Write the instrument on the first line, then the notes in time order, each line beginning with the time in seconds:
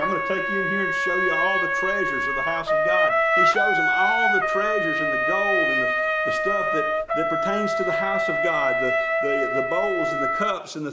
trumpet
0.00 C#5
2.66 D#5
3.09 E5
3.54 F#5
4.41 D#5
7.08 E5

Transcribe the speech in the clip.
I'm going to take you in here and show you all the treasures of the house of God. He shows them all the treasures and the gold and the, the stuff that, that pertains to the house of God, the, the, the bowls and the cups and the